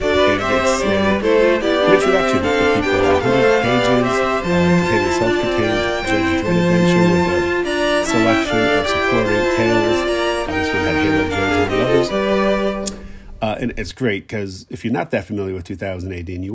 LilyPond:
<<
  \new Staff \with { instrumentName = "violin" } { \time 4/4 \tempo 4 = 149 d''4 e''4 d''4 c''4 | d''4 e''4 f''4 g''8 f''16 g''16 | f''2 e''4 a''4~ | a''2 g''2 |
a''2. ais''4 | a''8 g''8 f''4 g''4 a''4~ | a''4 ais''4 g''2 | f''4 dis''4 d''2 | }
  \new Staff \with { instrumentName = "violin" } { \time 4/4 a'8 b'8 c''4. b'8 a'4 | g'2 a'4 g'4 | c''4 d''4 c''2~ | c''4 d''2 c''4~ |
c''2. d''4 | e''4 d''4. c''4. | d''2 ais'2~ | ais'8 gis'8 g'8 a'8 b'2 | }
  \new Staff \with { instrumentName = "viola" } { \time 4/4 fis'4 g'2 e'8 f'8 | e'8 d'8 c'4 d'2 | a'4 g'2 f'4~ | f'2. e'4 |
f'1 | e'4 a'4 g'4 f'4~ | f'2 dis'2 | d'4 dis'8 f'8 g'2 | }
  \new Staff \with { instrumentName = "cello" } { \time 4/4 d'4 c'4 g4 a4 | b4 c'2 b4 | a4 b4 c'4 f4 | f'8 e'8 d'8 c'8 ais4 c'4 |
f2 f'4 d'4 | cis'4 d'4 e'4 f'8 e'8 | d'8 c'8 ais4 dis'4 dis4 | ais4 c'4 g2 | }
>>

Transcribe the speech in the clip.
and it's a an introduction to people. A hundred pages uh, containing a self-contained Judge Dredd adventure with a selection of supporting tales. Uh, this one had Halo Jones among others. Uh, and it's great because if you're not that familiar with 2000 AD and you